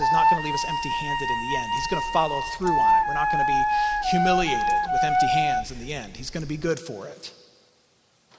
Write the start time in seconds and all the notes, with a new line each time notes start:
0.00 A5
0.36 A#5
2.63 A5
3.02 G#5
4.02 F#5
4.45 G#5
4.85 F#5